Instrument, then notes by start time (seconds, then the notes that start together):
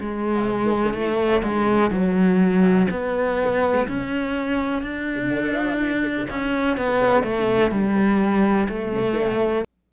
cello
0.00 G#3
0.93 A3
1.43 G#3
1.90 F#3
2.90 B3
3.87 C#4
4.82 D4
6.29 C#4
6.77 B3
7.23 A3
7.71 G3
8.68 A3